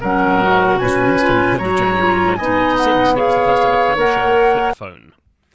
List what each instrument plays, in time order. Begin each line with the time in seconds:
0.00 bassoon F#3, clarinet C#4, oboe A#4, flute F#5
0.42 clarinet F#4
0.78 bassoon C#4, oboe B4, flute G#5
1.19 clarinet F4
1.57 bassoon F#3, clarinet F#4, oboe C#5, flute A#5
1.97 clarinet F4
2.35 bassoon B3, clarinet D#4, oboe D#5, flute G#5
2.77 flute F#5
3.14 clarinet G#4, oboe C#5, flute F5
3.96 bassoon A#3, clarinet A#4, flute F#5